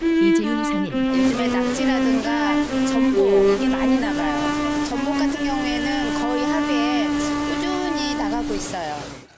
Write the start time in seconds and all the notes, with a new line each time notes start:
0.01 E4
0.43 D4
0.91 C4
1.32 B3
1.75 C4
2.23 D4
2.68 C4
3.13 G3
3.57 C4
4.01 D4
4.90 C#4
5.33 D4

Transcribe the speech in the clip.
이지윤 상인. 요즘에 낙지라든가 전복 이게 많이 나가요. 전복 같은 경우에는 거의 하루에 꾸준히 나가고 있어요.